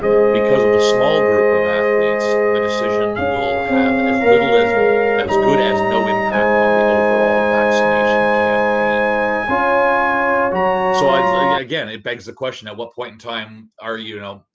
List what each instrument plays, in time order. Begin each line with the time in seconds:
0.00 tuba G#3, trombone G#4, horn C5, trumpet D#5
3.15 tuba C#4, horn C#5, trumpet F5
3.69 tuba C4
4.20 tuba A#3, trombone A#4
4.73 tuba G#3
5.26 tuba G3, trombone D#4, trumpet A#5
6.31 tuba G#3, horn C5, trumpet G#5
9.48 tuba C#4, trombone F4, horn C#5
10.51 tuba F#3, trombone F#4, trumpet A#5
11.07 trombone F4